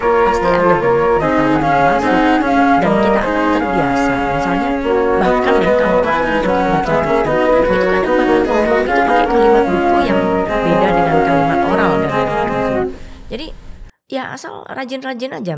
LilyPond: <<
  \new Staff \with { instrumentName = "flute" } { \time 4/4 \tempo 4 = 149 cis''4 c''4 cis''4 dis''8. fis''16 | f''4 fis''4 f''4 dis''4 | c''4 f''2. | cis''4 dis''2 gis''4 |
fis''4 e''4 dis''4 cis''4 | b'8 cis''8 dis''4 f''4 fis''4 | f''4 dis''2 f''4~ | f''4 dis''2. | }
  \new Staff \with { instrumentName = "flute" } { \time 4/4 ais'4. a'8 ais'4 gis'4~ | gis'2. ais'4 | gis'1 | fis'2 b'2~ |
b'8 ais'8 gis'4 fis'8 b'4 ais'8 | fis'4 b'8 ais'8 gis'4 ais'4 | f'4 ais'4 gis'4. fis'8 | gis'8 f'8 ais'4 gis'4. fis'8 | }
  \new Staff \with { instrumentName = "cello" } { \time 4/4 f'2. dis'4 | cis'4 dis'4 cis'4 ais4 | dis'4 cis'2.~ | cis'4 b8 cis'8 b4 e'8 dis'8 |
cis'4 b8 cis'8 dis'8. e'16 fis'4 | dis'4 gis'8 fis'8 f'8 dis'8 cis'4~ | cis'2 c'4 cis'4~ | cis'2 c'8 ais8 c'4 | }
  \new Staff \with { instrumentName = "bassoon" } { \time 4/4 ais4 f4 ais4 c'4 | cis'4 c'4 cis'4 g4 | gis4 cis2. | ais4 b8 ais8 gis8 fis8 e4 |
fis4 gis8 ais8 b4 fis4 | b8 ais8 gis4 cis'8 b8 ais4 | gis4 fis4 gis8 fis8 f8 dis8 | cis4 fis4 gis2 | }
>>